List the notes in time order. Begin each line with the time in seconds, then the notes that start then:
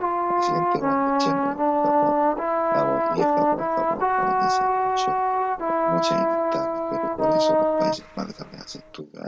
0.00 F4
0.79 C#4
1.56 D4
2.37 E4
3.19 D4
3.57 E4
4.00 F#4
5.59 E4
7.18 D#4